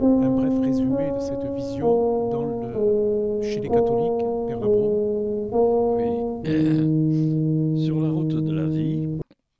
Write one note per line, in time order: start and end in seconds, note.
0.00 0.89 C4
0.89 1.81 C#4
1.81 2.73 A#3
2.74 3.66 G#3
3.69 4.60 A#3
4.60 5.51 G#3
5.51 6.43 A#3
6.43 9.20 D#3